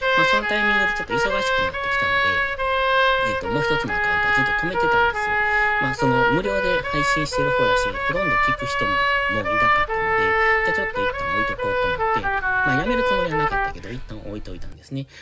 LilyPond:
\new Staff \with { instrumentName = "oboe" } { \time 4/4 \tempo 4 = 140 c''4 gis'4. ais'8 c''4 | cis''2 c''2 | ais'4 gis'2 ais'4 | gis'2 ais'4 b'4 |
cis''4 b'4. cis''8 d''4 | cis''2 d''4 a'4~ | a'4. b'8 cis''4 b'4 | a'8 g'8 fis'4 b'4 a'8 g'8 | }